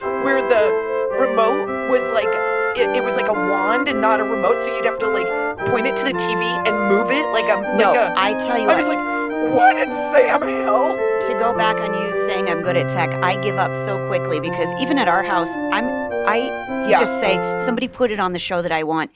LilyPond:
<<
  \new Staff \with { instrumentName = "trumpet" } { \time 4/4 \tempo 4 = 108 c''2 d''4 e''4 | f''4 g''4 f''4 e''4~ | e''4 f''4 g''4 a''4 | f''8. ais''4 g''4 gis''8 g''8 f''16~ |
f''8. g''2 e''4~ e''16~ | e''8. d''2 e''4~ e''16~ | e''2 a''2~ | a''4 g''4. f''4. | }
  \new Staff \with { instrumentName = "horn" } { \time 4/4 g'4 a'8 c''4 b'8 c''4~ | c''4 b'4 a'8 b'8 c''4~ | c''2 ais'4 a'8. d''16~ | d''2~ d''8. c''4~ c''16~ |
c''16 ais'4 c''8 d''4 c''4~ c''16~ | c''4.~ c''16 b'4 c''4~ c''16~ | c''1 | d''2 c''2 | }
  \new Staff \with { instrumentName = "trombone" } { \time 4/4 e'2 g'2 | a'4 d'8 e'8 f'4 g'4~ | g'4 c'8 d'8 e'4 f'4~ | f'4.~ f'16 d'4 dis'4 f'16~ |
f'8. dis'4 d'4 g'4 a'16~ | a'4.~ a'16 g'2~ g'16~ | g'2 f'2~ | f'2 e'4 a'4 | }
  \new Staff \with { instrumentName = "tuba" } { \time 4/4 c'8 b8 a4 g4 c'8 b8 | a4 g4 d'4 c'4 | ais4 a4 g4 f4 | ais4.~ ais16 b4 c'4 d'16~ |
d'8. dis'4 b4 c'4 a16~ | a16 g8 f4 g4 c4~ c16~ | c2 f4 f'8 e'8 | d'8 c'8 ais4 c'4 f4 | }
>>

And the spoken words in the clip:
where the remote was like it, it was like a wand and not a remote, so you'd have to like point it to the TV and move it like a No, like a I tell you I what. was like, what in Sam hell? to go back on you saying I'm good at tech, I give up so quickly because even at our house, I'm I Yeah. just say somebody put it on the show that I want.